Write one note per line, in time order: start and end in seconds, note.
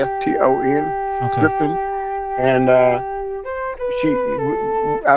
0.00 3.44 G4
3.44 3.75 C5
3.78 4.38 B4
4.38 5.01 A4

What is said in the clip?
F T O N, okay, Grifton, and uh, she I